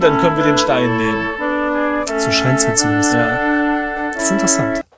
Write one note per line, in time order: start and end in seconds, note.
0.00 1.37 A3
0.00 0.33 C#4
0.00 0.68 E4
0.00 0.34 A4
0.35 0.64 D4
0.35 0.69 B4
0.64 1.33 E4
0.64 1.72 A4
0.64 1.37 C#5
1.37 2.06 B3
1.37 2.06 D4
1.37 2.06 D5
1.72 2.06 G#4
2.06 2.75 A3
2.06 2.75 C#4
2.06 4.81 A4
2.06 2.75 E5
2.75 4.12 D4
2.75 4.13 D4
2.75 4.15 F#5
4.13 4.81 C#4
4.13 4.81 E4
4.13 4.81 E5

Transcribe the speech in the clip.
dann können wir den Stein nehmen. So scheint's mir zumindest. Ja. Das ist interessant.